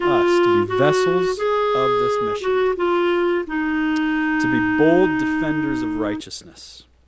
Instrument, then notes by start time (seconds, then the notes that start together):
clarinet
0.00 F4
0.67 F#4
1.36 G#4
2.40 F#4
2.76 F4
3.47 D#4